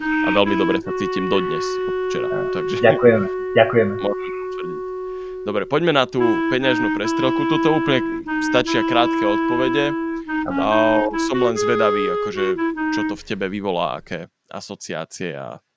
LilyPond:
\new Staff \with { instrumentName = "clarinet" } { \time 4/4 \tempo 4 = 146 dis'4 e'4 fis'2~ | fis'1~ | fis'1~ | fis'2. e'4 |
dis'4 e'2. | dis'4 e'2.~ | e'4 dis'8 cis'8 dis'4 e'8 fis'8 | gis'2 fis'8 e'8 dis'4 | }